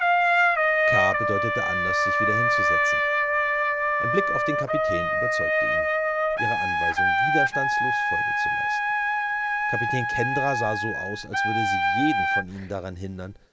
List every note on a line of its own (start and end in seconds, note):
0.00 0.56 F5
0.56 1.13 D#5
1.13 4.66 D5
4.67 6.37 D#5
6.37 6.93 G#5
6.95 7.50 G5
7.50 11.32 G#5
11.32 12.45 G5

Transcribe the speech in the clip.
K. bedeutete anders, sich wieder hinzusetzen. Ein Blick auf den Kapitän überzeugte ihn, ihrer Anweisung widerstandslos Folge zu leisten. Kapitän Kendra sah so aus, als würde sie jeden von ihnen daran hindern,